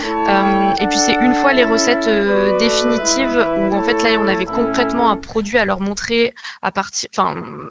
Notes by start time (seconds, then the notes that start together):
0.00 A3 E4 C#5 A5
0.40 G5
0.77 D4 A4 F#5
1.50 C#4 E4 E5
2.25 B3 F#4 B4 D5
2.60 A3
2.97 G#3 E4 E5
3.40 E3
3.70 A3 A4 C#5
4.45 A2 C#4 E4 A4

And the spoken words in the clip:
Et puis c'est une fois les recettes définitives où en fait là on avait concrètement un produit à leur montrer à partir, enfin